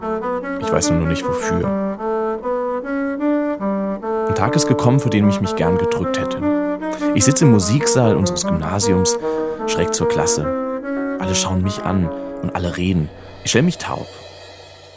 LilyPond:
\new Staff \with { instrumentName = "bassoon" } { \time 4/4 \tempo 4 = 150 a8 b8 cis'8 a8 d'8 cis'8 b8 a8 | g4 a4 b4 cis'4 | d'4 g4 a4 d4~ | d4 g8 a8 ais4 c'4 |
d'4 dis'8 d'8 c'8 ais8 gis8 ais8 | dis8 f8 g8 gis8 ais4 dis4 | a4 ais4 c'4 cis'4 | fis4 gis4 cis2 | }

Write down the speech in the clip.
Ich weiß nur noch nicht wofür. Ein Tag ist gekommen, vor dem ich mich gern gedrückt hätte. Ich sitze im Musiksaal unseres Gymnasiums, schräg zur Klasse. Alle schauen mich an und alle reden. Ich stelle mich taub.